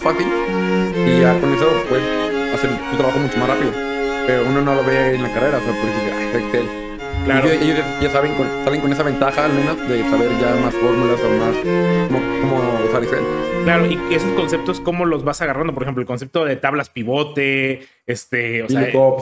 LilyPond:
<<
  \new Staff \with { instrumentName = "violin" } { \time 4/4 \tempo 4 = 129 ais'2 c''4 cis''4 | dis''4 f''4 fis''2 | f''2 g''4 gis''4~ | gis''2. f''4~ |
f''1 | gis''4 f''2 cis''4 | c''8 cis''16 dis''16 c''4 ais'4 cis''4 | c''2 ais'2 | }
  \new Staff \with { instrumentName = "violin" } { \time 4/4 f'4 ais'4 a'4 ais'4 | gis'2 ais'4 gis'4~ | gis'2 ais'4 c''4~ | c''2. gis'4~ |
gis'1~ | gis'4. ais'8 c''4 ais'4~ | ais'4 a'4 f'2 | fis'4 f'2. | }
  \new Staff \with { instrumentName = "viola" } { \time 4/4 cis'2 f'2 | dis'4 cis'2 dis'4 | cis'2. dis'4~ | dis'2. cis'4~ |
cis'1 | dis'4 cis'4 c'4 f'4 | fis'4 f'8 dis'8 cis'4 ais8 a8 | ais4. a8 cis'2 | }
  \new Staff \with { instrumentName = "cello" } { \time 4/4 ais4 fis4 f4 ais4 | c'4 cis'4 ais4 c'4 | cis'2 ais4 gis4~ | gis2. cis4~ |
cis2. cis'4 | c'4 cis'4 a4 ais4 | dis4 f4 ais,4 ais4 | dis4 f4 ais,2 | }
>>